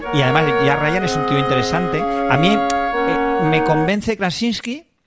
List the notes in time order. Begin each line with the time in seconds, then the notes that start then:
0.00 A#3 A#4 C#5 F#5
0.98 C4 G#4 D#5
1.95 C#4 C#5 F5
2.91 A#3 C#4 F#5
3.40 D#4